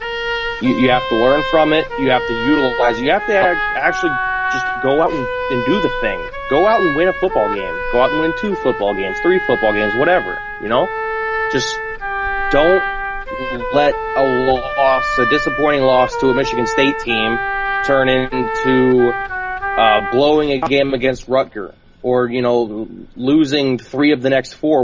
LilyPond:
\new Staff \with { instrumentName = "oboe" } { \time 4/4 \tempo 4 = 95 ais'4 c''2 ais'4~ | ais'4 gis'4 fis'2 | b'2 cis''4. a'8 | b'4. a'8 gis'2~ |
gis'4 a'2 g'4~ | g'4 c''8 b'8 a'4 d''4~ | d''4 c''8 ais'8 a'4 g'4~ | g'4 a'4 g'8 fis'8 g'4 | }